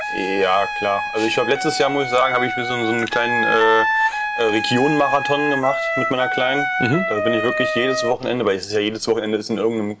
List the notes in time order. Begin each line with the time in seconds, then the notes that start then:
0.00 G#5
1.55 F#5
3.10 G#5
3.59 A5
4.10 G#5
5.62 E5
6.18 F#5
6.93 E5
7.15 D#5